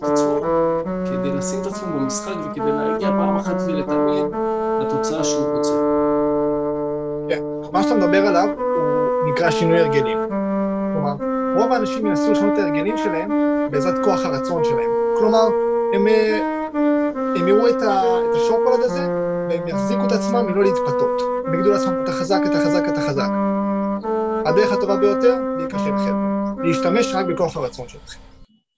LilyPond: \new Staff \with { instrumentName = "bassoon" } { \time 4/4 \tempo 4 = 70 d8 e8 fis4 gis4 a8 g8 | fis8 d8 a4 d2~ | d4 d'4 b4 a4 | g4 c'4 d'4 dis'8 d'8 |
c'4 ais2 dis'8 d'8 | c'4 ais4 f4 g4 | b4 c'4 d'4 g4 | a8 b8 c'4 g4 c'4 | }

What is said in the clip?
את עצמו כדי לשים את עצמו במשחק וכדי להגיע פעם אחת ולתמיד לתוצאה שהוא רוצה. מה שאתה מדבר עליו הוא נקרא שינוי הרגלים. כלומר, רוב האנשים ינסו לשנות את ההרגלים שלהם בעזרת כוח הרצון שלהם. כלומר, הם, אה, הם יראו את, ה, את השוקולד הזה והם יחזיקו את עצמם מלא להתפתות. הם יגידו לעצמם, אתה חזק, אתה חזק, אתה חזק. הדרך הטובה ביותר, להיכשל חלבן. להשתמש רק בכוח הרצון שלכם.